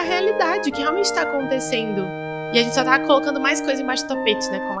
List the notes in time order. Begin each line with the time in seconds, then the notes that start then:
0.00 G#3 D#4 C5 G#5
0.68 A#3 D4 A#4 F5
1.38 D#3 D#4 G5
2.74 D#4
3.42 D4
4.08 C4 C5 A5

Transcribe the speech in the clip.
a realidade, o que realmente está acontecendo. E a gente só tá colocando mais coisa embaixo do tapete, né? Como